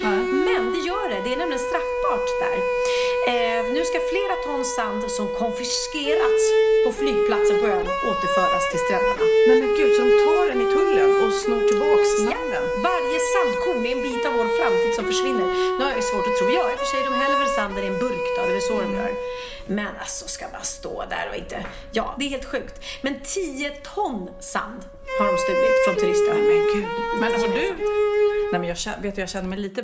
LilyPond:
\new Staff \with { instrumentName = "violin" } { \time 4/4 \tempo 4 = 67 fis'4 b'2.~ | b'2~ b'8. a'4 gis'16~ | gis'8. cis''4 b'8 a'8 gis'4 g'16~ | g'8. gis'4 b'2 ais'16~ |
ais'8. fis'4 b'4 cis''4 b'16~ | b'4.~ b'16 cis''2~ cis''16~ | cis''1 | c''4 gis'4 ais'4 gis'4 | }